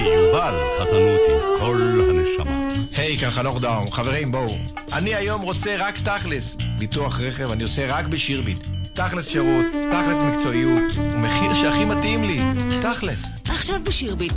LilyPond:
\new Staff \with { instrumentName = "viola" } { \time 4/4 \tempo 4 = 148 a'4 b'4 a'4. g'8 | fis'2 cis'4 d'4~ | d'1~ | d'1~ |
d'1~ | d'2. e'4 | d'2 e'4 d'4~ | d'2~ d'8 c'8 b4 | }